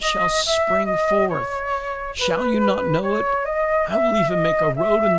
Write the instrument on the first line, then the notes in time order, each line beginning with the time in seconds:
flute
0.01 D#5
0.46 E5
0.85 D#5
1.29 C#5
2.19 B4
3.02 C#5
3.45 D#5
3.89 E5
4.30 D#5
4.76 E5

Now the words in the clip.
shall spring forth. Shall you not know it? I will even make a road in